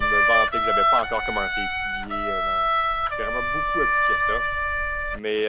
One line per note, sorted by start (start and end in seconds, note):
0.00 0.50 D5
0.51 1.02 E5
1.02 2.05 F#5
2.09 3.10 E5
3.10 5.17 D5